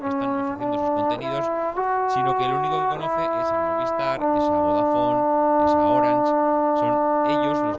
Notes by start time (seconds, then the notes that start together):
0.00 C#4
0.57 D4
1.18 E4
1.75 F#4
2.98 E4
4.18 D4